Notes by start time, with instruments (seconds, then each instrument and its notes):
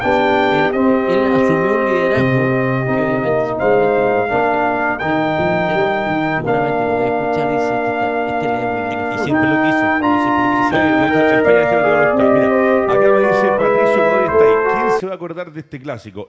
0.00 tuba B3, trombone D4, horn G4, trumpet G5
0.72 tuba C4, trombone C4, trumpet D#5
2.16 tuba C3
2.85 tuba C4, trombone D#4
3.24 tuba A#3
3.58 tuba G#3, horn C5, trumpet F5
4.28 tuba A#3, trombone D4, horn A#4
4.99 tuba D#3, trombone D#4, trumpet G5
5.38 tuba F3
5.73 tuba G3
6.06 tuba D#3
6.43 tuba A#3, trombone D4, trumpet F5
9.28 tuba D#4, trombone D#4, trumpet G5
9.99 tuba D4, trombone F4, trumpet A#5
10.71 tuba D#4, trombone D#4, trumpet G5
11.08 trombone A#4, horn D#5
11.44 tuba A#3, horn D5, trumpet F5
11.82 trombone G#4
12.12 tuba C4, trumpet D#5
12.18 trombone G4
12.50 horn C5
12.87 tuba G3, horn B4, trumpet D5
13.22 trombone F#4
13.56 tuba G#3, trombone E4, trumpet E5
14.27 tuba A3, horn A4, trumpet C5
14.64 trombone F#4